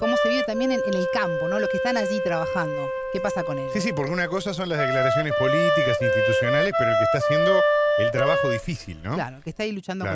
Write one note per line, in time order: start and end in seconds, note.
0.00 0.48 D5
0.48 4.76 C5
4.76 5.24 E5
5.28 5.99 D5
5.99 6.43 C5
6.43 6.67 D5
6.71 7.19 E5
7.19 8.13 D5
8.13 8.61 C#5